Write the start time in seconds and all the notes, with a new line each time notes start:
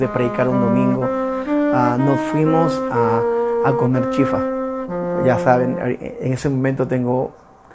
0.00 G#3
0.49 G3
1.00 C4
1.45 D4
1.97 D#4
2.44 C4
2.92 A#3
3.91 C4
4.87 F3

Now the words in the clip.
de predicar un domingo, Ah, nos fuimos a, comer chifa. Ya saben, en ese momento tengo